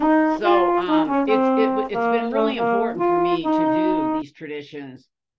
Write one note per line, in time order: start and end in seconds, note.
0.00 0.39 D#4
0.41 0.84 F4
0.86 1.05 D#4
1.05 1.26 C#4
1.26 1.89 C4
1.91 2.31 A#3
2.31 2.53 A3
2.55 2.96 A#3
2.96 3.38 F4
3.41 4.22 D#4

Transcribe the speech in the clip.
So um it's it, it's been really important for me to do these traditions